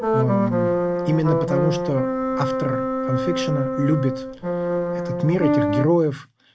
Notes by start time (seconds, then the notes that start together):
0.00 A3
0.26 G3
0.49 F3
1.22 E3
1.46 F3
1.93 C4
4.42 F3
5.37 D4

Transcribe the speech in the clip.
Эм, именно потому, что автор фанфикшена любит этот мир, этих героев.